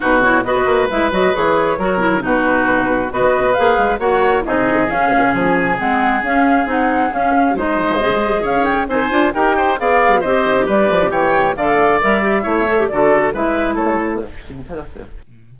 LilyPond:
<<
  \new Staff \with { instrumentName = "flute" } { \time 4/4 \tempo 4 = 135 b'8 cis''8 dis''4 e''8 dis''8 cis''4~ | cis''4 b'2 dis''4 | f''4 fis''4 dis''4 f''4 | gis''4 fis''4 f''4 fis''4 |
f''4 dis''2 f''8 g''8 | gis''4 g''4 f''4 dis''4 | d''4 g''4 f''4 e''4~ | e''4 d''4 e''4 cis''4 | }
  \new Staff \with { instrumentName = "oboe" } { \time 4/4 fis'4 b'2. | ais'4 fis'2 b'4~ | b'4 cis''4 gis'2~ | gis'1~ |
gis'4 c''2 cis''4 | c''4 ais'8 c''8 d''4 c''4 | b'4 cis''4 d''2 | cis''4 a'4 b'4 a'4 | }
  \new Staff \with { instrumentName = "clarinet" } { \time 4/4 dis'8 e'8 fis'4 e'8 fis'8 gis'4 | fis'8 e'8 dis'2 fis'4 | gis'4 fis'4 dis'4 cis'4~ | cis'4 c'4 cis'4 dis'4 |
cis'4 dis'4 gis'2 | dis'8 f'8 g'4 gis'4 g'4~ | g'2 a'4 ais'8 g'8 | e'8 a'16 g'16 fis'4 e'2 | }
  \new Staff \with { instrumentName = "bassoon" } { \time 4/4 b,4 b8 ais8 gis8 fis8 e4 | fis4 b,2 b4 | ais8 gis8 ais4 c'4 cis'4 | f4 gis4 cis'4 c'4 |
cis'4 gis2 cis'4 | c'8 d'8 dis'4 b4 c'4 | g8 f8 e4 d4 g4 | a4 d4 gis4 a4 | }
>>